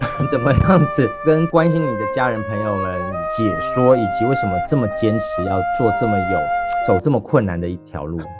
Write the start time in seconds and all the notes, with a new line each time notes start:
0.00 D5
1.58 C5
2.34 C#5
3.11 D#5
3.89 F5
4.68 D#5
5.44 F5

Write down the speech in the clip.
你怎么样子跟关心你的家人朋友们解说，以及为什么这么坚持要做这么有走这么困难的一条路？